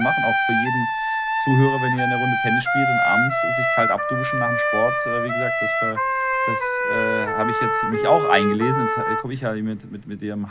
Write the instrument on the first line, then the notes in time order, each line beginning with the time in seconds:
trumpet
0.00 G5
0.65 A5
1.97 G5
2.65 F5
3.29 E5
3.97 D5
5.28 E5
5.96 C5
6.60 B4
7.26 A4
7.92 G#4
8.60 A4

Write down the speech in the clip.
machen, auch für jeden Zuhörer, wenn ihr eine Runde Tennis spielt und abends sich kalt abduschen nach dem Sport. Äh, wie gesagt, das, das äh, habe ich jetzt mich auch eingelesen. Jetzt komme ich ja mit, mit, mit ihrem